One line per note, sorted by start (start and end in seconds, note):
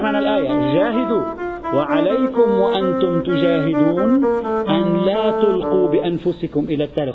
0.00 0.46 C#4
0.46 0.91 D4
0.91 1.36 E4
1.36 1.59 F4
1.62 1.86 E4
1.87 2.08 D4
2.08 2.31 C4
2.33 2.78 A#3
2.78 3.25 C4
3.26 3.71 C#4
3.71 3.94 D4
3.96 4.19 C4
4.21 4.42 A#3
4.42 4.64 A3
4.64 5.11 G3
5.12 5.58 A3
5.60 6.07 D3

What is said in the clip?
معنى الآية. جاهدوا. وعليكم وأنتم تجاهدون أن لا تلقوا بأنفسكم إلى التاريخ.